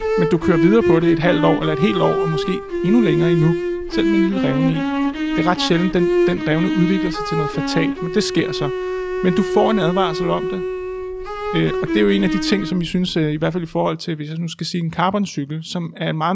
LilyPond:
\new Staff \with { instrumentName = "viola" } { \time 4/4 \tempo 4 = 149 a'4 e'4 f'8 e'8 d'4 | g'2~ g'8. f'4~ f'16~ | f'4.~ f'16 e'4 c'4 cis'16~ | cis'8. dis'4 cis'8 dis'8 f'4 dis'16~ |
dis'4.~ dis'16 gis'4 cis'4 fis'16~ | fis'1~ | fis'1 | gis'4 fis'8 e'8 dis'2 | }